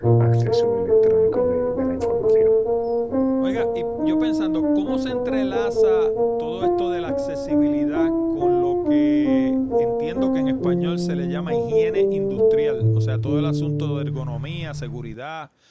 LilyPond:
\new Staff \with { instrumentName = "tuba" } { \time 4/4 \tempo 4 = 136 ais,4 ais4 a4 b4 | c'8 ais8 a4 ais4 c'4 | ais4 dis'4. d'8 c'8 b8 | c'8 ais8 a4 ais4 f'4 |
cis'4 d'4 e'4 f'4 | d'4 c'4 ais4 c'4 | f2 ais8 a8 g4 | a4 a,4 d2 | }